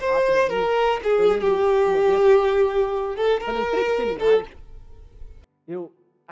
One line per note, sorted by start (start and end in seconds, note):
0.00 0.49 C5
0.49 1.00 A#4
1.03 1.41 G#4
1.41 3.16 G4
3.16 3.40 A4
3.40 4.17 A#4
4.19 4.44 A4